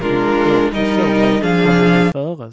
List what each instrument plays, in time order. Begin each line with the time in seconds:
0.00 cello G#3, viola D4, violin F4 A#4
0.71 cello G3, viola D#4, violin A#4 D#5
1.41 cello F3, viola D4, violin G#4 F5